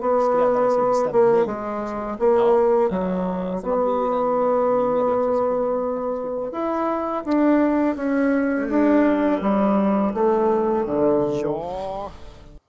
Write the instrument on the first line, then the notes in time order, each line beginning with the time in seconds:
bassoon
0.00 B3
1.12 A#3
1.45 G#3
2.19 A#3
2.90 F#3
3.62 B3
6.52 E4
7.24 D4
7.95 C#4
8.69 D4
9.40 G3
10.14 A3
10.85 D3